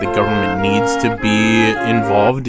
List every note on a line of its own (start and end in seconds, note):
0.00 0.58 A3
0.00 0.29 F4
0.00 0.57 C5
0.00 1.17 F5
0.33 0.58 D#4
0.57 1.17 A#3
0.57 1.15 C#4
0.57 1.14 A#4
1.17 1.74 C4
1.17 1.75 D#4
1.17 2.02 G#4
1.17 1.75 G#5
1.74 2.30 C#4
1.74 2.02 F4
1.74 2.30 F5
2.02 2.30 G4
2.02 2.30 A#4